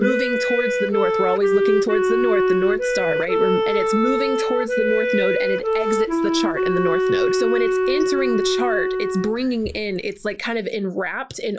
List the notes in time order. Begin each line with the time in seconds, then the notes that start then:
0.00 B4
0.91 A4
1.40 G4
1.86 F#4
2.78 B4
3.27 A4
4.67 B4
5.62 A4
6.07 E4
6.54 F#4